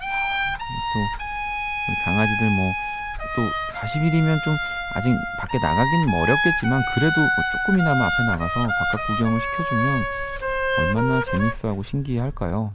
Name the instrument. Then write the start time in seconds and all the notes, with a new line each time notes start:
oboe
0.00 G5
0.59 A#5
1.19 G#5
3.19 D#5
3.73 F5
5.49 A#5
6.07 G#5
6.63 F#5
7.78 F5
8.39 D#5
8.67 F5
8.96 D#5
9.24 C#5
10.40 C5
10.95 A#4
11.26 C5
11.38 C#5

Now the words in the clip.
야, 또 우리 강아지들 뭐 또 40일이면 좀 아직 밖에 나가긴 뭐 어렵겠지만 그래도 뭐 조금이나마 앞에 나가서 바깥 구경을 시켜주면 얼마나 재밌어하고 신기할까요?